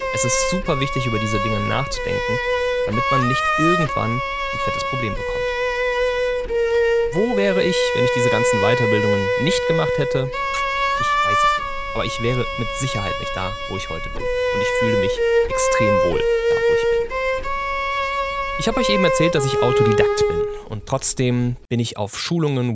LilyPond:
\new Staff \with { instrumentName = "viola" } { \time 4/4 \tempo 4 = 93 c''4 cis''2 b'4~ | b'8 cis''8 dis''4 cis''2 | b'2 ais'4 b'4~ | b'1 |
cis''4 d''4 cis''2~ | cis''2 b'4. ais'8 | c''4 ais'4. c''8 cis''4~ | cis''4 c''4 gis'2 | }